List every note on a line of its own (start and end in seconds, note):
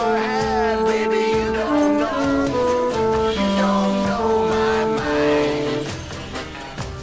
0.00 1.65 A3
1.65 2.07 D4
2.11 2.50 C#4
2.50 2.92 B3
2.92 3.33 A3
3.34 4.16 G3
4.16 5.00 A3
5.00 5.84 D3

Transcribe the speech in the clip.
had. Baby, you don't know. Mind.